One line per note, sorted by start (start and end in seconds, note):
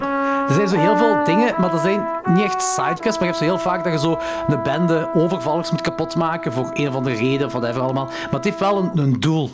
0.00 0.74 C#4
0.75 1.50 D4
1.50 2.23 E4
2.23 2.98 F#4
2.99 8.99 E4